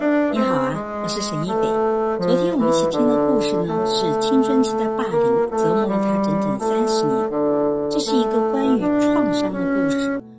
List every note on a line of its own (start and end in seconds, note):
0.00 0.35 D4
0.35 0.72 C4
0.73 1.46 G#3
1.47 2.18 A3
2.18 2.54 F3
2.58 2.91 E3
2.91 3.64 D3
3.67 5.10 A3
5.10 5.47 A#3
5.50 5.87 A3
5.87 6.59 G3
6.59 7.29 A3
7.29 8.02 D3
8.05 8.78 A3
8.79 9.52 D4
9.52 10.20 C#4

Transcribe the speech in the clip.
你好啊，我是沈一斐。昨天我们一起听的故事呢，是青春期的霸凌折磨了他整整三十年。这是一个关于创伤的故事。